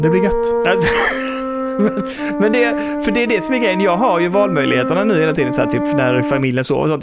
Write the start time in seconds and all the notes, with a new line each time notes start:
0.00 A#3
1.07 C4
2.16 D4
3.23 D#4
4.30 C4
5.36 D4